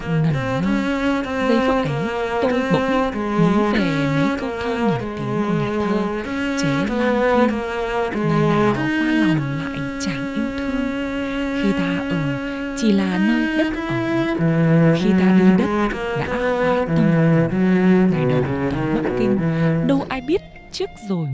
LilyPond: \new Staff \with { instrumentName = "cello" } { \time 4/4 \tempo 4 = 96 ais8 c'8 cis'4 c'4 ais4 | c'4 gis4 cis'4 ais4 | gis2 cis'4 b4 | ais4 gis4 dis'4 cis'4~ |
cis'1~ | cis'4 dis'4 e'4 e4 | fis4 gis8 ais8 b4 e4 | fis4 b,8 cis8 dis8 b,8 e4 | }